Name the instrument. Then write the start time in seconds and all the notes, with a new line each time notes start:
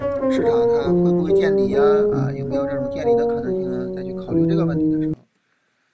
tuba
0.00 C#4
0.20 C4
0.42 A#3
0.84 F3
1.27 G3
1.71 G#3
2.12 C#3
2.50 C#4
3.03 A#3
3.44 F#3
4.31 E3
4.72 D#3